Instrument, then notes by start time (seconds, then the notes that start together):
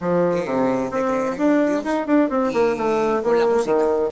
bassoon
0.00 F3
0.45 C3
0.90 C4
1.37 D4
1.84 D#4
2.06 D4
2.29 C4
2.53 A#3
2.77 A3
3.23 A#3
3.64 D#3